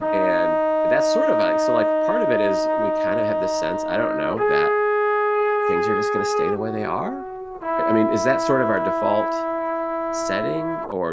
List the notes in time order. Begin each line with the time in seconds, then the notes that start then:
0.00 D#4
4.37 G#4
6.55 F#4
7.61 E4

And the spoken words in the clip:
and that's sort of like so like part of it is we kind of have this sense i don't know that things are just going to stay the way they are i mean is that sort of our default setting or